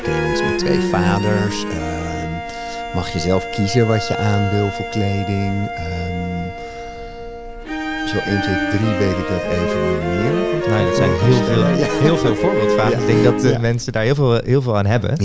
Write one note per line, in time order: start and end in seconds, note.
0.00 0.29 A#3
0.00 1.18 F4
0.00 0.58 B4
0.00 0.60 G#5
0.31 0.59 G#3
0.58 0.88 F#3
0.58 8.81 A#4
0.58 1.78 A#5
0.92 1.18 F3
1.18 1.47 F#3
1.18 2.37 D#4
1.48 1.77 G#3
1.77 7.66 A#3
1.77 7.67 F5
2.37 7.65 D4
7.65 9.41 D#4
7.65 8.26 D#4
7.65 8.82 G5
8.28 8.81 D4
8.81 9.11 C4
8.81 10.59 C5
8.81 10.00 D#5
9.12 9.42 A#3
9.43 10.02 G#3
9.43 9.70 G#4
9.70 9.99 F#4
10.00 10.59 A3
10.00 11.19 F4
10.00 10.30 F5
10.32 10.60 D#5
10.59 10.88 A#3
10.59 11.76 A#4
10.59 11.18 C#5
10.90 11.20 G#3
11.18 11.50 G3
11.18 11.49 D#4
11.18 12.35 D#5
11.49 11.79 F3
11.49 11.76 A#3
11.76 12.38 D#3
11.76 12.94 D#4
11.76 12.06 G#4
12.08 12.36 G4
12.36 12.94 G#3
12.36 12.95 G#4
12.36 12.95 C5
12.94 13.53 G#2
12.94 13.56 C4
12.94 13.56 D#4
12.94 13.54 G#4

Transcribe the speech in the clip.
Ken je mensen met twee vaders? Ehm, mag je zelf kiezen wat je aan wil voor kleding? Ehm, zo 1, 2, 3 weet ik dat even niet meer. Want ik Nou, dat zijn heel veel. Ja. heel veel voorbeeldvragen. Ja. Ik denk dat de Ja. mensen daar heel veel, heel veel aan hebben.